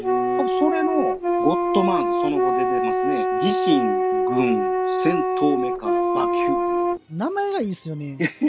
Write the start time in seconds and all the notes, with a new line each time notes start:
0.00 F#4
1.18 F4
2.30 F#4
5.80 F4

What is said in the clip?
多分それのゴッドマーズその後出てますね。義神軍戦闘メカバキューム。名前がいいですよね。